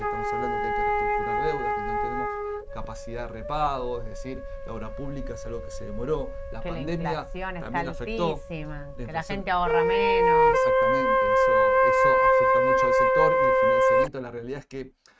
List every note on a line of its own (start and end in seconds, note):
0.00 2.61 G#4
2.61 9.66 C#5
9.66 10.53 A#4
10.53 14.06 C5